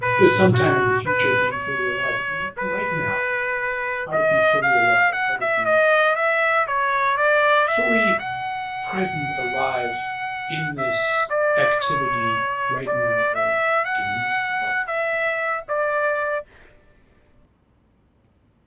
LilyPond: \new Staff \with { instrumentName = "trumpet" } { \time 4/4 \tempo 4 = 117 b'4 fis'4 b'4 cis''4~ | cis''4 b'2. | dis''4 f''4 fis''8 e''8 dis''4 | e''4 cis''4 d''4 e''4 |
fis''1~ | fis''4 e''4 d''4 cis''4~ | cis''4 d''4 e''4 fis''4~ | fis''4 e''4. d''4. | }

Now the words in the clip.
uh, sometime in the future being fully alive. Right now, how to be fully alive, how to be fully present, alive in this activity right now of giving this talk.